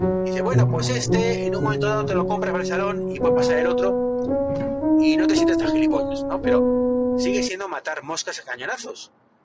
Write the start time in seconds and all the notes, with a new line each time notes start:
0.00 F#3
0.53 B2
1.09 F#3
1.59 C#3
2.12 F#3
3.20 B3
4.28 C#4
4.81 D#4
5.36 E4
5.63 D#4
5.89 C#4
6.44 B3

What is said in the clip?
dice, bueno, pues este en un momento dado te lo compras para el salón y puedes pasar el otro y no te sientes tan gilipollas, ¿no? Pero sigue siendo matar moscas a cañonazos,